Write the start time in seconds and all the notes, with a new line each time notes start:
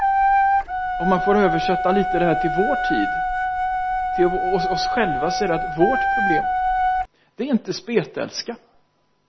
0.00 G5
0.67 F#5
5.79 G5
6.40 F#5